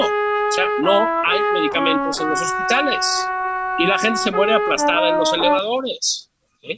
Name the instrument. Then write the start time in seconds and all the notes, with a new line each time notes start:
trombone
0.00 G#4
0.84 E4
1.29 G#4
1.74 C#4
2.17 F#4
4.32 G#4
4.76 D4
4.94 D#4
5.41 D4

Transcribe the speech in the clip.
O sea, no hay medicamentos en los hospitales y la gente se muere aplastada en los elevadores.